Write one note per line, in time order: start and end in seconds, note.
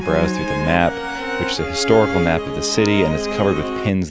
0.00 0.39 F#3
0.00 0.81 D#4
0.00 0.81 C5
0.00 0.78 G#5
0.43 0.81 G#3
0.80 1.19 A#3
0.80 3.12 C#4
0.80 1.55 A#4
0.80 1.58 F#5
1.19 1.57 C4
1.55 2.33 C#4
1.55 2.72 G#4
1.55 2.36 F5
2.33 3.89 G#3
2.33 3.89 D#5
2.75 3.14 A#4
3.12 3.89 C4
3.12 3.52 G#4
3.52 3.89 F#4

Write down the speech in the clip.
browse through the map, which is a historical map of the city and it's covered with pins